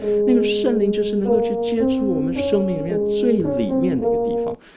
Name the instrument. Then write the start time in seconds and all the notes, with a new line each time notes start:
tuba
0.00 G#3
1.25 A#3
1.79 C4
2.35 C#4
2.88 G#3
3.44 C#4
3.69 C4
4.01 A#3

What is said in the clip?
那个圣灵就是能够去接触我们生命里面最里面的一个地方。